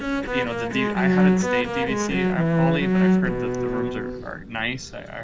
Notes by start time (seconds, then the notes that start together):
0.00 C#4
0.26 B3
0.47 A#3
0.72 G#3
0.95 F#3
1.42 B3
1.65 A#3
1.87 G#3
2.12 F#3
2.36 E3
2.79 F#3
3.27 B2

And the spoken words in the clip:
you know, the D- I haven't stayed DVC at Poly, but I've heard that the rooms are, are nice. I, I